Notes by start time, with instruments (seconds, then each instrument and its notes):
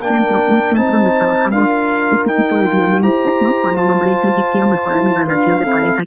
0.00 tuba A#3, trombone D4, horn A#4, trumpet G5
0.75 tuba C4, trombone D#4, horn C5, trumpet A5
1.51 tuba D4, trombone F4, horn A#4, trumpet F5
2.25 tuba D#4, trombone D#4, trumpet G5
2.65 trombone F4
3.01 tuba E4, trombone G4, horn C5, trumpet A#5
3.74 trombone F4, tuba F4, trumpet A5
4.91 tuba E4
5.26 tuba D4, horn B4, trumpet F5
5.62 tuba C4, trombone E4, horn A4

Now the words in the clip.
centro, un centro donde trabajamos este tipo de violencias, ¿no? Cuando un hombre dice, oye, quiero mejorar mi relación de pareja,